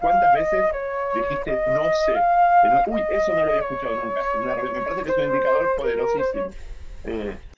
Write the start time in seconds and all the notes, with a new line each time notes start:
0.00 F5
0.35 D#5
0.72 C#5
1.46 D#5
2.14 F5
2.89 D#5
3.60 C#5
5.07 C5
5.82 A#4
6.18 C5
6.33 C#5